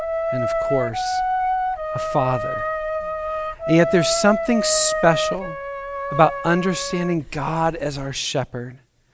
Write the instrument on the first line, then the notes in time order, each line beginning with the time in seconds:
flute
0.00 E5
0.90 F#5
1.76 D#5
3.59 E5
4.47 D#5
5.39 C#5